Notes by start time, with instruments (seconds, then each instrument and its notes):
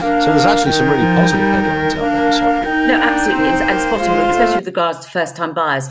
0.00 cello A#3, clarinet D4, viola A#4, flute F5
0.64 cello D#3, clarinet D#4, flute G5
1.01 cello F3
1.31 cello G3
1.66 cello D#3
1.96 cello A#3, clarinet D4, flute F5
2.63 cello D#4, clarinet D#4, flute G5
2.97 cello D4
3.28 cello C4, viola C5
3.62 cello A#3
3.96 cello G#3, clarinet F4, flute F5
4.32 cello A3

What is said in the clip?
So there's actually some really positive headlines out there for some. No, absolutely. And, and spot on, especially with regards to first time buyers.